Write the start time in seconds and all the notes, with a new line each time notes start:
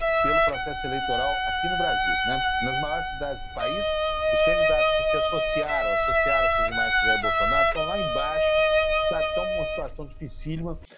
0.00 E5
0.53 F#5
3.59 D#5
5.68 E5
6.71 F#5
7.22 E5
7.75 D#5